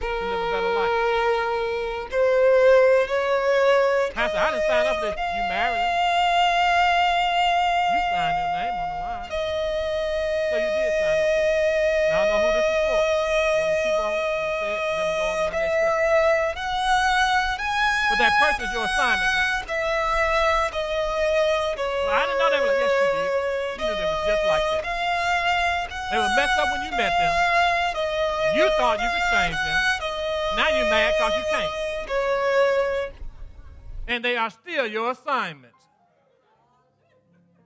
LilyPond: \new Staff \with { instrumentName = "violin" } { \time 4/4 \tempo 4 = 58 ais'2 c''4 cis''4 | dis''4 f''2.~ | f''4 dis''2.~ | dis''2. e''4 |
fis''4 gis''4 fis''4 e''4 | dis''4 cis''2 dis''4 | f''4 fis''4 f''4 dis''4 | f''8 fis''8 dis''2 cis''4 | }